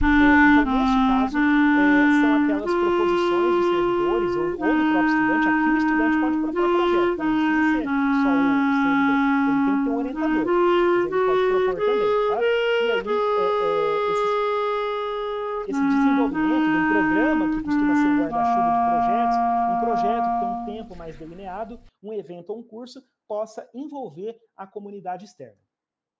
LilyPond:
\new Staff \with { instrumentName = "clarinet" } { \time 4/4 \tempo 4 = 92 d'4 c'4 d'2 | f'2. dis'4~ | dis'2 f'4 dis'4 | cis'2.~ cis'8 dis'8 |
f'4 fis'4 gis'4 ais'4 | gis'1 | cis'4 dis'2 d'4 | ais1 | }